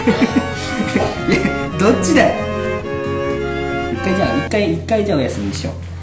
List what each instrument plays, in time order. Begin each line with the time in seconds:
0.00 cello A#3, viola A#4, violin C#5 F#5
0.57 cello C4, viola D#4, violin D#5
1.13 cello C#4, viola F4, violin F5
1.41 viola G#4, violin C#5
1.70 cello F#3, viola A#4, violin D#5
2.00 viola D#4
2.27 cello G#3, viola G#4, violin C5
2.51 viola F#4
2.80 cello C#3, viola F4, violin G#4 C#5
3.36 cello C#4, violin F5
3.93 cello C4, violin C#5 G5
4.23 cello A#3